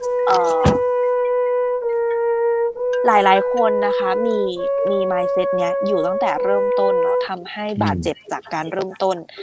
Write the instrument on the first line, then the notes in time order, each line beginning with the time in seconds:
horn
0.00 B4
1.81 A#4
2.75 B4
4.55 C#5
6.35 B4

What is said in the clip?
เอ่อหลายๆคนนะคะ มี มี mindset เนี้ยอยู่ตั้งแต่เริ่มต้นเนาะทำให้บาดเจ็บจากการเริ่มต้น